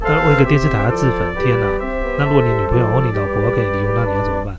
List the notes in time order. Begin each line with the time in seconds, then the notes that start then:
0.00 A3 A4 C5 F5
0.25 B3
0.44 C4 G4 E5
0.88 F3 A4 D5
1.35 G3 G4 B4
1.79 C4 C5 E5
2.02 B3
2.24 A3 A4
2.46 G3
2.71 F3 D5
3.12 G3 G4 B4
4.03 D4